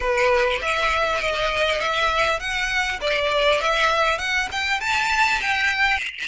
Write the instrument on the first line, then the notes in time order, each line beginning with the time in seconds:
violin
0.00 B4
0.61 E5
1.21 D#5
1.80 E5
2.39 F#5
3.01 D5
3.61 E5
4.18 F#5
4.51 G5
4.80 A5
5.41 G5